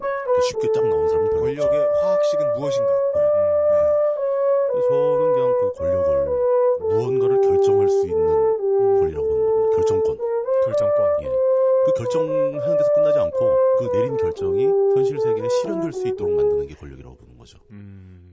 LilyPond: \new Staff \with { instrumentName = "horn" } { \time 4/4 \tempo 4 = 115 cis''8 b'8 a'2 d''4~ | d''4 cis''4 d''2 | cis''4 b'2 cis''4 | b'4 a'8 g'2 a'8~ |
a'8 g'4 a'2 ais'8 | c''8 d''4 c''4. b'8 c''8 | d''4. c''4 b'8 a'8 g'8~ | g'4 a'8 b'8 e'8 fis'8 gis'4 | }